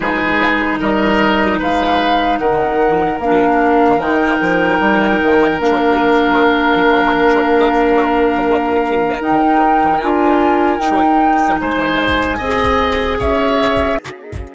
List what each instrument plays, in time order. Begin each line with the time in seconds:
0.00 bassoon G#3, clarinet D#4, oboe G#4, flute B4
0.79 bassoon G3, oboe A#4, flute D#5
1.59 bassoon G#3, oboe B4, flute F5
2.38 bassoon D#3, oboe A#4, flute F#5
3.19 bassoon A#3, clarinet D4, flute F5
4.00 bassoon D#3, clarinet D#4, flute G5
4.40 bassoon F3
4.80 bassoon G3
5.22 bassoon D#3
5.58 bassoon A#3, clarinet D4, flute F5
9.19 clarinet D#4, bassoon D#4, flute G5
9.99 bassoon D4, clarinet F4, flute G#5
10.78 bassoon D#4, clarinet D#4, flute G5
11.60 bassoon G#3, oboe C5, flute G#5
12.37 bassoon C4, clarinet G#4, oboe D#5
13.19 bassoon C#4, oboe C#5, flute E5